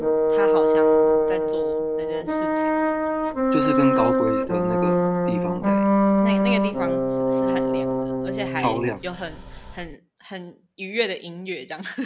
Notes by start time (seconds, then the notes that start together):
0.00 D#3
2.26 D#4
3.34 C4
4.48 F3
5.62 G3
6.72 C3